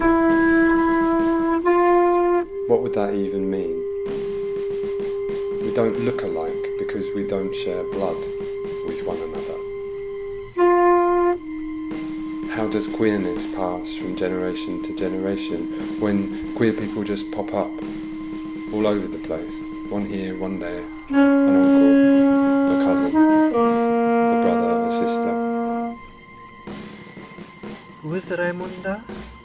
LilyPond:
\new Staff \with { instrumentName = "saxophone" } { \time 4/4 \tempo 4 = 74 e'2 f'4 g'4~ | g'1~ | g'1~ | g'4 f'4 dis'2~ |
dis'1~ | dis'1~ | dis'2 cis'2~ | cis'8 dis'8 ais2. | }